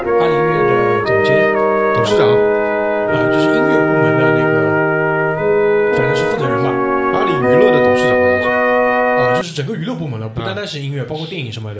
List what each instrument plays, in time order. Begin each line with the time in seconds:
0.00 tuba A#3, horn F4, trombone A#4, trumpet C#5
0.52 tuba G#3
1.03 tuba G3, trombone D#4, horn A#4, trumpet D#5
1.54 trumpet C#5
2.05 tuba G#3, horn G#4, trumpet B4
3.07 tuba D#3, horn G4, trumpet A#4
5.36 tuba G#3, horn G#4, trumpet B4
5.90 tuba A#3
6.37 trombone C#4, horn F#4, trumpet C#5
7.39 trombone B3, tuba B3, trumpet D#5
8.41 trombone F#4, horn B4